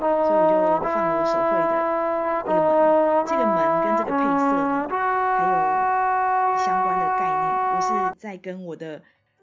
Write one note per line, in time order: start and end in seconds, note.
0.00 0.81 D#4
0.83 2.45 E4
2.46 3.25 D#4
3.25 4.06 E4
4.07 4.88 C#4
4.89 8.13 F#4